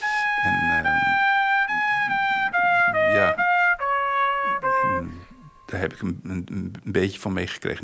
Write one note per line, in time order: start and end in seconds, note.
0.00 0.83 G#5
0.83 1.67 G5
1.67 2.09 G#5
2.09 2.51 G5
2.52 2.93 F5
2.93 3.35 D#5
3.37 3.79 F5
3.79 4.62 C#5
4.62 5.04 C5